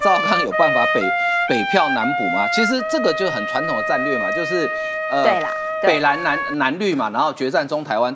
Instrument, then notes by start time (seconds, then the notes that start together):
trumpet
0.00 D5
0.51 D#5
1.00 F5
1.47 G5
2.00 F5
2.78 D#5
6.04 C#5